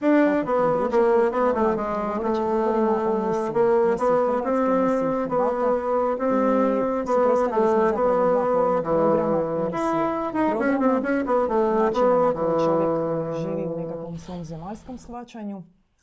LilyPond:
\new Staff \with { instrumentName = "bassoon" } { \time 4/4 \tempo 4 = 136 d'4 b4 ais4 b8 a8 | gis4 a2. | ais4 b4 c'2 | b2 c'2 |
b4 a4 b2 | e2 e'4. dis'8 | cis'8 c'8 cis'8 b8 a4 b4 | e1 | }